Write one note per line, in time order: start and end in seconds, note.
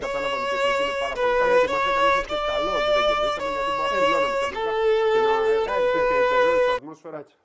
0.02 1.15 C#5
1.15 1.67 B4
1.67 2.24 C#5
2.28 3.39 D5
3.39 4.52 C#5
4.54 5.67 A4
5.67 6.79 B4